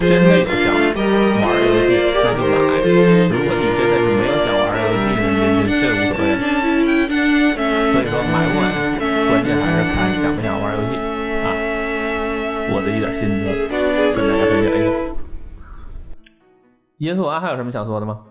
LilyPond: <<
  \new Staff \with { instrumentName = "violin" } { \time 4/4 \tempo 4 = 127 c''4 f''4 dis''2 | d''4 c''2 ais'4~ | ais'4 d''4 e''2 | fis''4 a''4. g''8 fis''4 |
e''4 fis''2 e''4 | fis''2 e''2~ | e''1~ | e''4 d''4 cis''4 b'4 | }
  \new Staff \with { instrumentName = "violin" } { \time 4/4 gis'8 g'8 f'4 ais'4 c''4~ | c''8 ais'4. a'4 f'4~ | f'2 ais'4 a'4~ | a'1~ |
a'1~ | a'1~ | a'1~ | a'8 gis'8 fis'8 gis'8 a'2 | }
  \new Staff \with { instrumentName = "viola" } { \time 4/4 f'8 dis'8 d'4 g'4 f'4~ | f'8 g'16 gis'16 g'4 f'8 dis'8 d'4~ | d'2. cis'4 | d'4 e'8 d'8 e'4 d'4 |
cis'4 d'2 cis'4 | d'2 cis'2~ | cis'1~ | cis'4 d'4 e'2 | }
  \new Staff \with { instrumentName = "cello" } { \time 4/4 f4 ais8 a8 g4 a4 | ais4 dis4 f4 ais,4~ | ais,4 ais4 a8 g8 a4 | d'4 cis'2 d'4 |
a4 d8 e8 fis8 d8 a4 | d8 e8 fis8 d8 a2~ | a1~ | a4 b4 cis'8 d'8 e'4 | }
>>